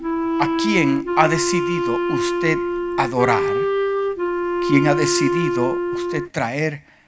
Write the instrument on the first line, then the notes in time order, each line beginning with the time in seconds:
clarinet
0.00 E4
1.03 F4
3.15 G4
4.16 F4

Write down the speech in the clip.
¿A quién ha decidido usted adorar? ¿Quién ha decidido usted traer